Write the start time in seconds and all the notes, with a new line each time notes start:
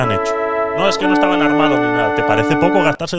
0.00 C#4 E4 A4 E5
0.99 D4 F#5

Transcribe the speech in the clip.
han hecho. No es que no estaban armados ni nada. ¿Te parece poco gastarse